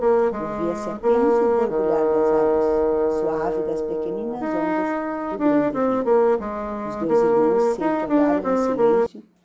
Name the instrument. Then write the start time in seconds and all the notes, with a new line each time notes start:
bassoon
0.00 A#3
0.31 G#3
1.02 A#3
1.68 D#3
4.40 D#4
5.38 D4
5.73 C4
6.04 A#3
6.39 G#3
7.07 A#3
7.80 D#4
8.07 D4
8.43 C4
8.76 A#3